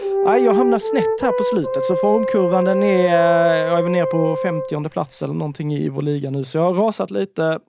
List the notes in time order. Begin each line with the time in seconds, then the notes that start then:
0.00 G4
0.80 A4
1.19 B4
1.63 C5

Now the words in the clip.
Nej, jag hamnar snett här på slutet, så formkurvan den är, jag är väl nere på 50 plats eller någonting i vår liga nu, så jag har rasat lite.